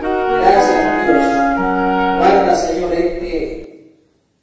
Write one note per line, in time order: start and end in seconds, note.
0.00 0.26 D#4
0.00 0.53 F#4
0.00 0.53 A#4
0.00 1.05 F#5
0.27 0.52 A#3
0.52 0.79 B3
0.52 1.04 D#4
0.52 1.55 G#4
0.82 1.07 G#3
1.04 2.62 C#4
1.04 1.32 C#4
1.04 1.58 F5
1.32 1.56 C#3
1.55 2.62 F#3
1.55 2.60 A#4
1.55 2.65 F#5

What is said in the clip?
Gracias, Dios Guarda, Señor, este,